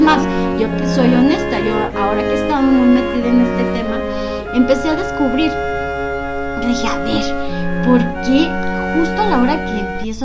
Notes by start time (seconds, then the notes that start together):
0.00 F#3 A#3 C#4 F#4
0.64 F3 G#3 C#5
0.97 D#4
1.26 C#3 F4
1.60 A#3
1.91 G#2 C4 G#4 D#5
2.55 A#3 C#4 F4 C#5
2.88 G#3
3.19 F#3 A#4 D#5
3.81 G#3 C4
3.87 G#4
4.45 C#3 C#4 F5
6.85 C#4
7.48 F3 G#5
8.12 F#3 A#4 F#5